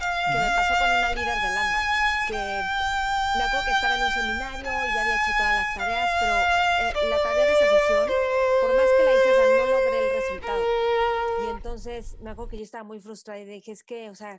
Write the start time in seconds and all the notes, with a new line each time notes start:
0.00 F5
1.16 G#5
2.32 G5
4.64 G#5
5.78 F5
6.94 D5
8.07 C5
10.42 A#4